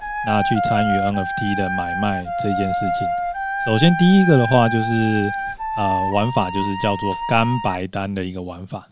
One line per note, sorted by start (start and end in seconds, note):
0.00 0.27 G#5
0.27 0.55 G5
0.55 1.10 F5
1.12 2.23 G5
2.23 3.33 F5
3.33 5.55 G5
5.58 6.11 A5
6.11 7.76 A#5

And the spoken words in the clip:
那去参与 NFT 的买卖这件事情。首先第一个的话就是。呃，玩法就是叫做干白单的一个玩法。